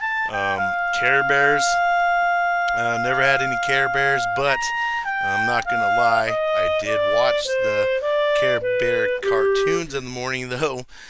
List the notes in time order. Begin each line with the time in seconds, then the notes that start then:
0.00 A5
0.32 G5
0.57 F5
4.46 A#5
5.04 G5
5.64 F5
6.25 D#5
6.85 D5
7.44 C5
8.01 D5
8.61 B4
9.22 G4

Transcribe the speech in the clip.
Um, Care Bears. Uh, never had any Care Bears, but I'm not gonna lie, I did watch the Care Bear cartoons in the morning though.